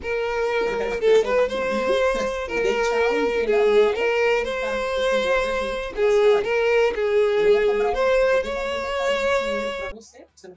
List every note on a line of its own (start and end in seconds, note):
0.02 1.00 A#4
1.00 1.24 A4
1.24 1.49 B4
1.49 2.47 C5
2.47 3.46 A#4
3.46 3.95 G#4
3.95 4.44 A#4
4.44 5.93 C5
5.96 6.44 G#4
6.44 6.93 A#4
6.95 7.94 G#4
7.94 8.43 C5
8.43 9.92 C#5